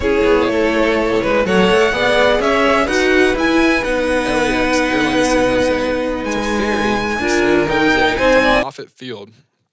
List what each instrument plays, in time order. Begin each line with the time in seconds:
0.00 cello C#4, viola E4, violin G#4 C#5
0.23 cello B3
0.47 cello A3, violin A4
1.22 cello G#3, violin B4
1.44 cello F#3, viola A4, violin C#5 F#5
1.70 cello A3
1.92 cello B3, viola G#4, violin D5
2.39 cello C#4, violin C#5 E5
2.85 cello D#4, viola F#4, violin B4 F#5
3.35 cello E4, viola E4, violin G#5
3.83 cello B3, viola D#4, violin F#5
6.24 cello G#3, violin G#5
7.19 cello D4, viola F4, violin A#4
7.67 viola D#4, cello D#4, violin G5
8.15 cello C4, violin C5 G#5
8.42 violin D5